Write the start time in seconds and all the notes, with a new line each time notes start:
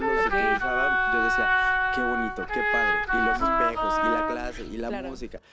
0.00 A4
0.30 G4
0.59 F#4
2.48 G#4
3.07 F#4
3.39 E4
3.75 D#4